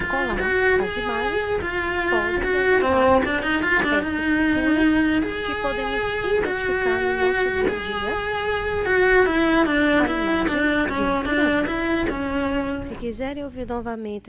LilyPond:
\new Staff \with { instrumentName = "cello" } { \time 4/4 \tempo 4 = 149 f'4 fis'4 gis'2 | f'2 fis'4 c'4 | d'8 dis'8 f'8 d'8 dis'2~ | dis'4 gis'2. |
fis'2. gis'4~ | gis'2 fis'4 e'4 | d'4 e'4 d'4 cis'4 | d'4 e'4 cis'2 | }